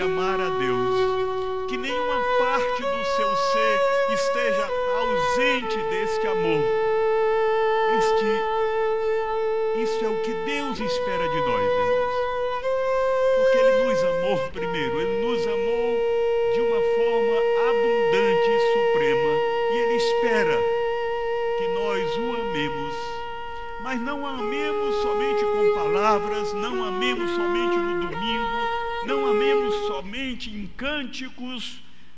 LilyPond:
\new Staff \with { instrumentName = "violin" } { \time 4/4 \tempo 4 = 64 fis'2 b'4 cis''4~ | cis''4 b'4 a'2~ | a'2.~ a'8 b'8~ | b'4. c''2 ais'8~ |
ais'1~ | ais'1~ | ais'2 gis'2~ | gis'8 fis'8 f'4 ais'4 gis'4 | }